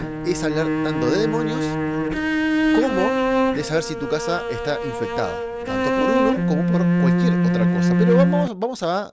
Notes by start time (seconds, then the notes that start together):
0.00 D#3
2.13 D#4
2.84 C4
3.56 A#3
5.66 C4
6.36 F3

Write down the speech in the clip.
es hablar tanto de demonios como de saber si tu casa está infectada tanto por uno como por cualquier otra cosa. Pero vamos, vamos a...